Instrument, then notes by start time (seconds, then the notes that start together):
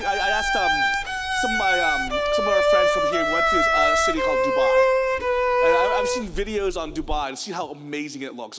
violin
0.00 G5
1.06 F#5
2.10 D5
3.12 E5
4.16 C5
5.20 B4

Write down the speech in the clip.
I, I asked um, some, of my, um, some of our friends from here went to a city called Dubai. And I- I've seen videos on Dubai and see how amazing it looks.